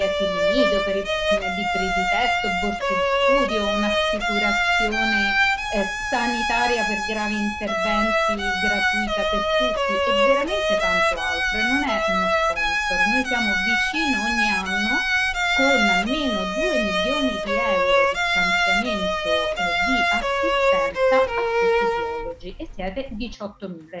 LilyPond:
\new Staff \with { instrumentName = "violin" } { \time 4/4 \tempo 4 = 86 d''4. dis''8 f''2 | cis''4 dis''4 f''4 g''4 | gis''2. e''4 | fis''4 dis''4 cis''4 dis''8 e''8 |
fis''4 e''4 gis''4 fis''4 | gis''4 fis''4 f''4 dis''4~ | dis''4 cis''4 f''4 dis''4 | f''4 cis''4 c''8 ais'4. | }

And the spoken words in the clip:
asili nido, per i eh, libri di testo, borse di studio, un'assicurazione eh, sanitaria per gravi interventi gratuita per tutti e veramente tanto altro e non è uno sponsor. Noi siamo vicino ogni anno con almeno 2 milioni di euro di stanziamento eh, di assistenza a tutti i biologi e siete 18.000